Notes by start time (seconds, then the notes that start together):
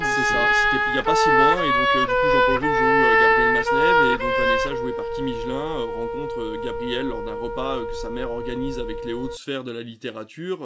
0.00 G#4
1.05 A4
1.56 C#5
2.07 B4
2.61 A4
3.65 A#4
4.19 C5
4.70 A#4